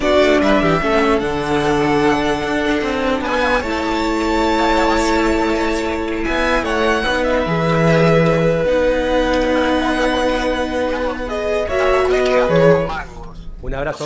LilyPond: <<
  \new Staff \with { instrumentName = "violin" } { \time 4/4 \tempo 4 = 149 d''4 e''2 fis''4~ | fis''1 | gis''4 a''2.~ | a''2.~ a''8 gis''8~ |
gis''8 fis''4. e''2~ | e''4. fis''2~ fis''8~ | fis''1 | dis''4 e''4 dis''4 cis''4 | }
  \new Staff \with { instrumentName = "violin" } { \time 4/4 fis'4 b'8 g'8 a'2~ | a'1 | b'4 cis''2.~ | cis''2.~ cis''8 e''8~ |
e''8 cis''4 b'2~ b'8~ | b'1~ | b'1~ | b'4 cis''4 b'2 | }
  \new Staff \with { instrumentName = "viola" } { \time 4/4 d'2 cis'4 d'4~ | d'1~ | d'4 e'2.~ | e'1~ |
e'4. dis'4 gis'4.~ | gis'4. dis'2~ dis'8~ | dis'1 | gis'4 fis'2 gis'4 | }
  \new Staff \with { instrumentName = "cello" } { \time 4/4 b8 a8 g8 e8 a4 d4~ | d2 d'4 c'4 | b4 a2.~ | a2.~ a8 b8~ |
b8 a4 b4 e4.~ | e4. b2~ b8~ | b1~ | b4 ais4 b4 e4 | }
>>